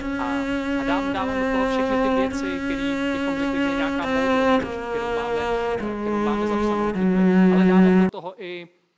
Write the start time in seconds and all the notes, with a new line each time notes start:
0.00 C#4
1.16 C4
2.31 C#4
4.02 C4
4.63 A#3
5.80 G#3
6.94 F#3